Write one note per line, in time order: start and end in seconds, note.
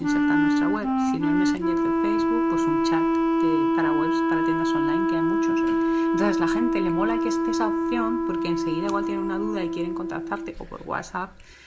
0.00 0.78 D4
0.80 1.18 C4
1.18 1.57 D4
1.57 10.53 E4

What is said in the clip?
insertar en nuestra web. Si no el Messenger de Facebook, pues un chat de, para webs, para tiendas online, que hay muchos. Entonces la gente le mola que esté esa opción porque enseguida igual tienen una duda y quieren contactarte o por WhatsApp